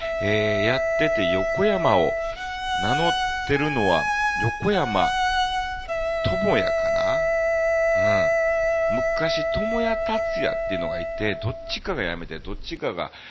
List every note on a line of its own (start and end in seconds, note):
0.00 2.35 E5
2.35 3.53 F#5
3.53 4.71 G#5
4.71 5.87 F#5
5.87 11.75 E5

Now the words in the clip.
えー、やってて横山を名乗ってるのは、横山智也かな？うん。昔、智也達也っていうのがいて、どっちかが辞めて、どっちかが